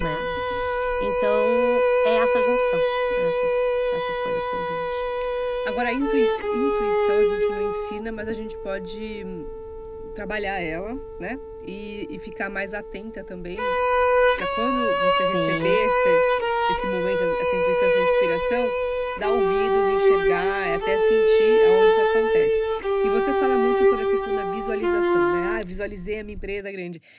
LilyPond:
\new Staff \with { instrumentName = "violin" } { \time 4/4 \tempo 4 = 75 b'1~ | b'2.~ b'8 a'8 | gis'2 a'2~ | a'1~ |
a'4 b'4 cis''4. b'8~ | b'8 ais'8 b'2. | g'2 a'2~ | a'8 g'2~ g'8 f'4 | }